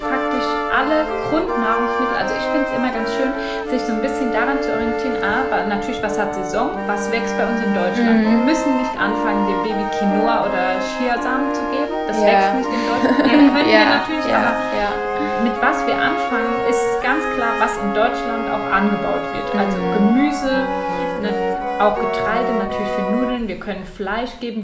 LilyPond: <<
  \new Staff \with { instrumentName = "flute" } { \time 4/4 \tempo 4 = 82 f''2 g''2~ | g''4 f''2.~ | f''16 fis''4 g''2 a''8.~ | a''16 ais''4 g''4 gis''4.~ gis''16~ |
gis''16 g''4 ais''2 gis''8.~ | gis''16 fis''4 f''4 fis''4 gis''8.~ | gis''16 f''2~ f''8. fis''4 | gis''4 fis''4 e''4 dis''4 | }
  \new Staff \with { instrumentName = "viola" } { \time 4/4 d''4 c''4 d''4 c''4 | ais'8 a'2.~ a'8~ | a'4~ a'16 ais'2 c''8.~ | c''16 ais'2 c''4 ais'8.~ |
ais'2~ ais'16 dis''4.~ dis''16~ | dis''16 c''4 cis''2 dis''8.~ | dis''16 cis''2.~ cis''8. | b'4 ais'8 b'8 cis''8 ais'8 b'4 | }
  \new Staff \with { instrumentName = "trombone" } { \time 4/4 a'4. g'8 f'4 dis'4 | e'4 d'2.~ | d'2.~ d'16 dis'8.~ | dis'16 f'4 dis'2 f'8.~ |
f'16 dis'4 f'4 fis'4 dis'8.~ | dis'16 gis'2 ais'4 gis'8.~ | gis'2. cis'4~ | cis'2 fis'2 | }
  \new Staff \with { instrumentName = "bassoon" } { \time 4/4 d'4 a4 ais4 c'4 | cis'4 d'2.~ | d'16 d4 g2 c'8.~ | c'16 d'4 dis'8 d'8 c'4 d'8.~ |
d'16 dis'4 d'4 dis'4 c'8.~ | c'16 gis4 cis'4 c'8 ais8 c'8.~ | c'16 cis'2~ cis'16 b8 ais8 gis8 | fis8 f8 fis8 gis8 ais8 fis8 b4 | }
>>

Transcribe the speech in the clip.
faktisch alle Grundnahrungsmittel. Also ich finde es immer ganz schön, sich so ein bisschen daran zu orientieren, aber natürlich, was hat Saison, was wächst bei uns in Deutschland. Mhm. Wir müssen nicht anfangen, dem Baby Quinoa oder Chiasamen zu geben. Das ja. wächst nicht in Deutschland. Das können ja, wir natürlich, ja, aber mit was wir anfangen, ist ganz klar, was in Deutschland auch angebaut wird. Also mhm. Gemüse, auch Getreide natürlich für Nudeln. Wir können Fleisch geben,